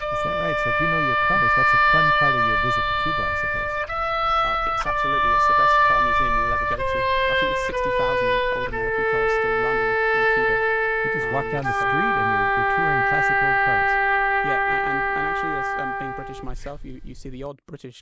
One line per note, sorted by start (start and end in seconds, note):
0.00 3.87 D5
3.88 4.84 E5
4.84 6.77 D5
6.77 7.72 C5
7.72 8.69 B4
8.71 11.62 A4
11.63 16.46 G4